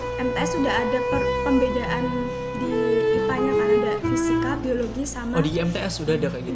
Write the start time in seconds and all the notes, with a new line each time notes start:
0.00 B4
2.69 A4
3.35 G#4
4.02 E4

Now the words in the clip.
MTS sudah ada per- pembedaan di IPA-nya kan ada fisika, biologi sama Oh di MTS sudah ada kayak gitu.